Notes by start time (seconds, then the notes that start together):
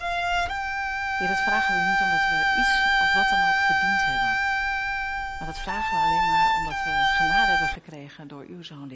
0.00 F5
0.49 G5
5.67 A5
6.70 G5